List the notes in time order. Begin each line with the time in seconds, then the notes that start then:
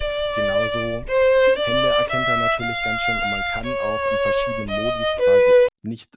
0.00 D5
1.08 C5
1.55 D5
2.09 E5
2.59 F5
3.63 C#5
4.67 D#5
5.18 B4